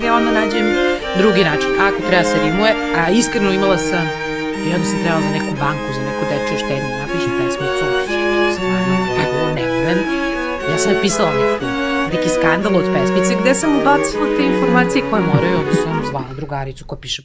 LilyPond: <<
  \new Staff \with { instrumentName = "violin" } { \time 4/4 \tempo 4 = 119 dis''4 f''4 g''2 | f''2 g''2~ | g''4 ais''2 gis''4~ | gis''2. fis''4 |
gis''4 a''2 gis''4~ | gis''4 fis''4 e''4 fis''4 | dis''4 cis''2 dis''8 cis''8 | b'2 ais'4 gis'8 ais'16 b'16 | }
  \new Staff \with { instrumentName = "violin" } { \time 4/4 ais'4. c''8 d''4 g'4 | c''4 ais'2.~ | ais'2. c''4~ | c''2 cis''2 |
d''4 cis''4 dis''4 b'4 | cis''2 b'4 cis''4 | b'4 ais'2. | gis'2 fis'2 | }
  \new Staff \with { instrumentName = "viola" } { \time 4/4 g'4 f'4 ais'4 dis'4~ | dis'4 d'4 dis'2~ | dis'1~ | dis'2 f'4 fis'4 |
f'4 fis'2 e'4~ | e'4 fis'4 gis'4 cis'4 | dis'8 e'8 fis'2 g'4 | dis'4 cis'2 dis'8 b8 | }
  \new Staff \with { instrumentName = "cello" } { \time 4/4 dis'4 d'4 c'8 ais8 c'8 ais8 | gis4 ais4 dis2~ | dis4 g2 gis4~ | gis2 cis'4 ais4 |
gis4 fis4 b4 e'8 dis'8 | cis'8 b8 a4 gis4 ais4 | b4 fis2 dis4 | gis8 fis8 f8 cis8 fis8 gis8 b8 gis8 | }
>>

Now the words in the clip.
ga onda nađem drugi način. Ako treba se rimuje, a iskreno imala sam jedno sam trebala za neku banku, za neku dečiju štednju da napišem pesmicu, mislim, ja to stvarno ne mogu, ne umem. Ja sam napisala neku, neki skandal od pesmice gde sam ubacila te informacije koje moraju, onda sam zvala drugaricu koja piše